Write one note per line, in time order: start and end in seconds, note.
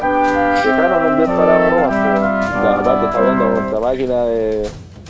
0.00 0.62 B3
0.00 0.62 D4
0.00 1.25 G4
0.00 0.32 G5
0.33 0.65 F5
0.62 2.49 C4
0.62 1.25 C4
0.62 1.26 E5
1.25 1.88 F3
1.25 1.87 A4
1.25 1.57 D5
1.57 1.72 E5
1.75 1.87 F5
1.87 2.50 G3
1.87 2.19 G4
1.87 2.49 E5
2.21 2.83 F4
2.50 3.13 G2
2.50 3.13 B3
2.50 3.13 D5
2.84 3.78 E4
3.13 3.77 C3
3.13 3.75 G3
3.13 3.77 C5